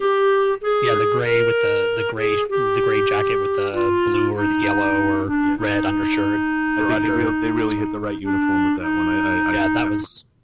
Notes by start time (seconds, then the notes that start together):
0.00 G4
0.61 G#4
1.22 A#4
2.16 G#4
2.49 G4
3.73 F4
4.34 D#4
5.26 D4
5.56 D#4
8.22 D4
8.79 D#4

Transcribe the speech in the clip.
Yeah, the gray with the the gray the gray jacket with the blue or the yellow or Yeah. red undershirt. I think they, under- real, they really hit the right uniform with that one. I, I, I Yeah, that was.